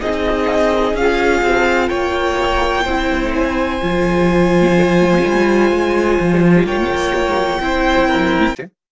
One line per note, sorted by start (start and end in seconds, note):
0.00 0.93 C4
0.00 0.95 D#4
0.00 1.88 G#4
0.00 0.96 D#5
0.93 1.41 C#4
0.93 1.88 F5
0.99 2.87 F4
1.41 1.89 C4
1.88 2.84 A#3
1.88 2.83 C#5
1.88 3.31 G5
2.83 3.80 C4
2.83 3.80 E4
2.83 6.64 C5
3.34 6.66 G#5
3.80 5.23 F3
3.80 7.61 F4
5.23 5.71 G3
5.71 6.18 G#3
6.20 6.63 F3
6.63 7.59 A#3
6.63 7.61 C#5
6.63 8.55 G5
7.60 8.55 C4
7.60 8.55 E4
7.60 8.07 C5
8.07 8.55 A#4